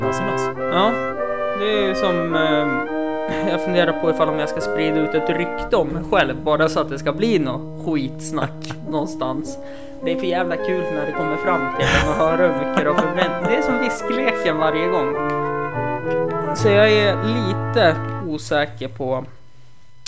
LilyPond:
<<
  \new Staff \with { instrumentName = "trumpet" } { \time 4/4 \tempo 4 = 105 c''4 e''4 d''4 dis''4 | f''4 g''2. | f''2 g''2~ | g''1~ |
g''2~ g''8 gis''4 f''8~ | f''8 g''2 a''8 g''8 f''8~ | f''8 e''4 c''4 d''8 b'4~ | b'8 a'2.~ a'8 | }
  \new Staff \with { instrumentName = "horn" } { \time 4/4 g'4 c''4 d''4 c''4 | ais'2. c''4~ | c''4 ais'2.~ | ais'1~ |
ais'4. c''2 gis'8~ | gis'8 cis''4 c''2~ c''8~ | c''8 b'4 a'2 gis'16 fis'16 | gis'4 e'2. | }
  \new Staff \with { instrumentName = "trombone" } { \time 4/4 e'4 g'2. | f'4 dis'2.~ | dis'4 d'4 dis'2~ | dis'1~ |
dis'2.~ dis'8 f'8~ | f'4. e'4 f'8 e'8 d'8~ | d'8 e'2 f'4 d'8 | b8 e'16 d'16 cis'2. | }
  \new Staff \with { instrumentName = "tuba" } { \time 4/4 c4 c'4 b4 c'4 | d'4 dis'4. d'8 c'8 ais8 | gis4 ais4 dis2~ | dis2.~ dis8 dis'8~ |
dis'8 cis'4 c'4 gis4 cis'8 | c'8 ais4 c'4 f4 a8~ | a8 gis4 a4 d4 b,8 | e4 a,2. | }
>>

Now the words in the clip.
lär sig något. Ja, det är som eh, jag funderar på ifall om jag ska sprida ut ett rykte om mig själv bara så att det ska bli något skitsnack någonstans. Det är för jävla kul när det kommer fram till en och höra hur mycket har förbränt. Det är som viskleken varje gång. Så jag är lite osäker på